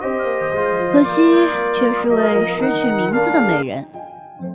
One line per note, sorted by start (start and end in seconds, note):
0.00 0.24 C4
0.00 0.54 G4
0.00 1.05 C5
0.00 1.03 D#5
0.24 0.50 A#3
0.53 0.78 G#3
0.53 2.06 F4
0.78 1.04 F3
1.03 2.07 A#3
1.03 3.36 A#4
1.03 2.07 D5
2.06 2.33 F#3
2.06 2.58 A#3
2.06 2.60 D#5
2.33 2.57 F3
2.57 3.09 D#3
2.57 3.11 D#4
2.57 3.12 F#5
3.12 3.62 A#3
3.12 3.62 D4
3.12 3.62 F5
3.36 3.62 G#4